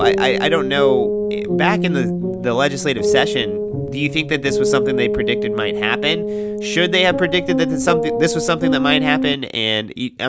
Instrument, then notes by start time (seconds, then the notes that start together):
tuba
0.00 G3
0.74 G#3
1.47 F3
2.21 F#3
2.97 G#3
3.72 C#3
4.45 G#3
7.10 C#4
7.47 C4
7.86 A#3
8.60 C4